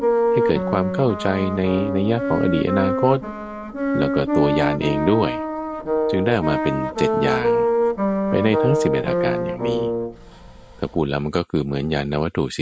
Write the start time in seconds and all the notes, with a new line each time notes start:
0.00 A#3
0.53 F#3
1.06 G#3
1.61 C#3
2.14 C#4
2.65 C4
3.21 G#3
3.73 C#4
4.26 D4
4.79 D#4
5.84 D#3
6.41 D#4
6.94 A3
7.41 A#3
7.96 G3
8.50 D#3
9.04 F3
9.58 A#2